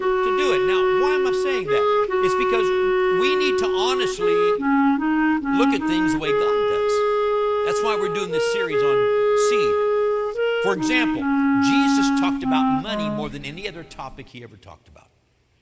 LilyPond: \new Staff \with { instrumentName = "clarinet" } { \time 4/4 \tempo 4 = 145 fis'1 | gis'4 fis'2.~ | fis'2 gis'4 cis'4 | dis'4 cis'4 dis'4 gis'4~ |
gis'1 | ais'4 gis'2.~ | gis'4 ais'4 dis'4 cis'4~ | cis'2 c'4 gis4 | }